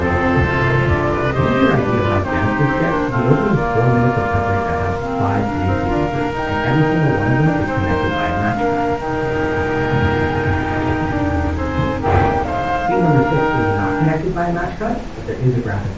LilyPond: <<
  \new Staff \with { instrumentName = "flute" } { \time 4/4 \tempo 4 = 135 c''2 d''4 dis''4 | d''4 c''2. | d''2.~ d''16 f''8.~ | f''2~ f''16 g''4.~ g''16~ |
g''2~ g''16 f''4.~ f''16~ | f''16 g''2.~ g''8.~ | g''2 gis''4 g''4 | f''2 g''2 | }
  \new Staff \with { instrumentName = "oboe" } { \time 4/4 a'2~ a'8 b'8 c''4 | b'4 g'2 f'4~ | f'1~ | f'16 ais'2.~ ais'8.~ |
ais'4~ ais'16 c''2 ais'8.~ | ais'1~ | ais'2 c''4 g'4 | c''4 ais'2. | }
  \new Staff \with { instrumentName = "clarinet" } { \time 4/4 c'4 f'2 g'4~ | g'8 f'8 dis'4. d'8 c'4 | ais2.~ ais16 c'8.~ | c'16 d'8 dis'8 f'8 d'8 dis'4.~ dis'16~ |
dis'2.~ dis'16 d'8.~ | d'16 dis'2.~ dis'8.~ | dis'1~ | dis'4 d'4 dis'4 d'4 | }
  \new Staff \with { instrumentName = "bassoon" } { \time 4/4 f4. dis16 f16 d4 c4 | g,4 c4 c'8 ais8 a4 | ais1~ | ais8. c'8 d'8 ais8 dis'4 dis8.~ |
dis16 dis'8 d'8 c'8 ais8 gis4 ais8.~ | ais16 dis2.~ dis8. | dis'4 d'4 c'4 ais4 | gis4 ais4 dis2 | }
>>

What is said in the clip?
To give you an idea of how dense this gets, the opening four minutes of Paprika has five dream sequences, and every single one of them is connected by a match cut. Scene number six is not connected by a match cut, but there is a graphic